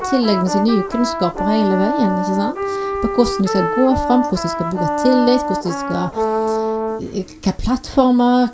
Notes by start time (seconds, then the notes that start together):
0.00 F#4
0.23 E4
0.46 D4
0.67 G4
0.90 E4
1.36 D4
2.55 G4
3.45 A4
3.89 D4
4.34 E4
4.75 D4
5.68 C#4
6.13 A3